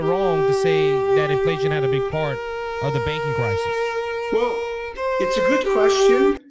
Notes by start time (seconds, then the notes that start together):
0.00 G4
2.11 A#4
4.96 C5
5.64 G4